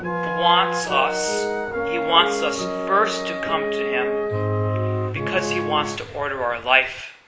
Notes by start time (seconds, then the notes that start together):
0.00 F3 F4 B4 G#5
0.84 F#3 D#4 A#4 F#5
1.26 G#3
1.72 A#3 C#4 F5
2.13 G#3
2.57 F#3 D#5
3.44 G#3 G#4
4.29 G#2 C4
4.73 F#4
5.14 C#3 G#3 F4 C#5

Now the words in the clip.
wants us, He wants us first to come to Him because He wants to order our life